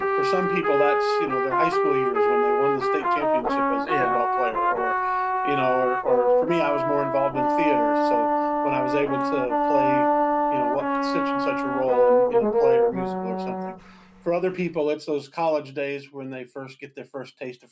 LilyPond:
\new Staff \with { instrumentName = "trombone" } { \time 4/4 \tempo 4 = 139 g'4. gis'4. g'8 f'8 | g'4 gis'4. g'8 f'8 dis'8 | cis'4 fis'4. f'8 fis'4~ | fis'2 b4 e'4~ |
e'4 d'2.~ | d'4 cis'4 d'2~ | d'4 cis'2~ cis'8 b8~ | b8 ais16 gis16 ais4 fis2 | }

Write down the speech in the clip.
For some people, that's you know their high school years when they won the state championship as a Yeah. football player, or you know, or or for me, I was more involved in theater. So when I was able to play, you know, what such and such a role in in a play or a musical or something. For other people, it's those college days when they first get their first taste of